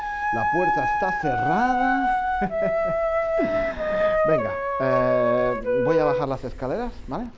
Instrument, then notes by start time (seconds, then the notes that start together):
flute
0.00 G#5
1.22 F#5
2.49 E5
3.76 D#5
4.38 C#5
5.64 B4